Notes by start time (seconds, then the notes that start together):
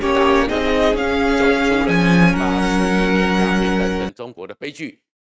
0.00 A#3 C#4 G4 C#5
0.47 C4 D#4 G#4 D#5
0.93 C#4 F5
1.87 F3 G#5
2.32 F#3 A#4 F#5